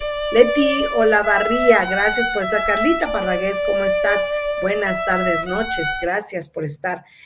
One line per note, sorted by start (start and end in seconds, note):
0.00 1.19 D5
1.23 1.81 E5
1.81 2.41 F#5
2.41 3.01 E5
3.05 4.85 D5
4.85 5.45 E5
5.45 6.06 F#5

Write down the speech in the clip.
Leti Olavarría, gracias por estar. Carlita Parragués, ¿cómo estás? Buenas tardes, noches, gracias por estar.